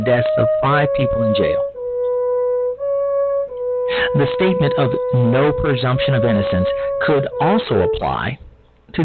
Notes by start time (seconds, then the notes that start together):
0.00 D#5
0.66 C#5
1.74 B4
2.77 C#5
3.48 B4
5.92 C#5
7.31 B4
7.67 A4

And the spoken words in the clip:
deaths of 5 people in jail. The statement of no presumption of innocence could also apply to